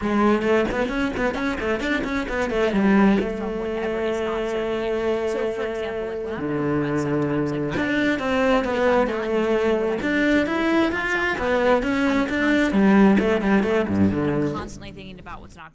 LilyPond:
\new Staff \with { instrumentName = "cello" } { \time 4/4 \tempo 4 = 132 gis4 a8 b8 cis'8 b8 cis'8 a8 | d'8 cis'8 b8 a8 g4 a4~ | a1~ | a2 d2~ |
d4 d'4 c'4 b4 | a2 d'4 e'4 | f'4 b4 cis'4 d'4 | g4 a8 g8 a8 g,8 d4 | }